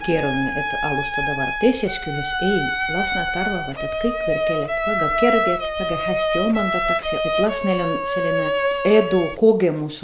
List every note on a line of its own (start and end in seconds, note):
0.00 1.86 G#5
1.86 3.73 F#5
3.76 4.67 D#5
4.67 5.59 E5
5.59 6.52 D#5
6.55 7.01 E5
7.02 7.48 D#5
7.48 9.35 C#5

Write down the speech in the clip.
keeruline, et alustada varem. teisest küljest ei, las nad arvavad, et kõik võõrkeeled väga kerged, väga hästi omandatakse, et las neil on selline edukogemus